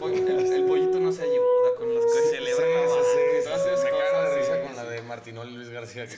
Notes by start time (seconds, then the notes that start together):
0.00 F#4
1.18 B4
1.78 A#4
2.37 B4
3.48 C#5